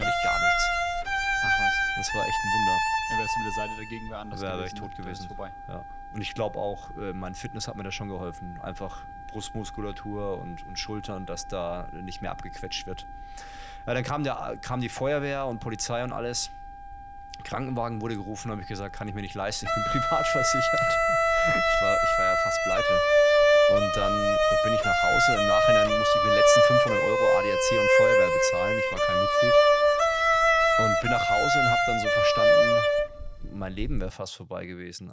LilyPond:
\new Staff \with { instrumentName = "violin" } { \time 4/4 \tempo 4 = 58 f''4 g''4 a''2 | g''1~ | g''1~ | g''1~ |
g''2. e''4~ | e''2 d''4 dis''4 | f''8 dis''8 d''4 c''2 | d''4 e''4 f''4 d''4 | }